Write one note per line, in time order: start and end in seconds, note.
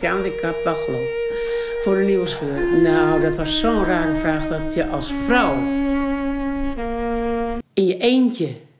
0.01 2.54 A#4
2.55 3.39 F4
3.39 5.07 D#4
5.07 6.76 C#4
6.76 7.61 A#3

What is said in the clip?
Ja, want ik heb wel gelogen. Voor een nieuwe schuur. Nou, dat was zo'n rare vraag dat je als vrouw in je eentje